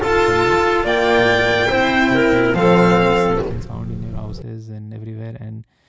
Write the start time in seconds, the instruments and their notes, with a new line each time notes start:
0.00 cello F4, double bass F4, clarinet A4, violin A5
0.83 double bass A#3, clarinet D5, violin G5
1.69 double bass C4, cello E4, clarinet C5
2.14 clarinet A#4
2.54 double bass F3, cello C4, clarinet A4, violin F5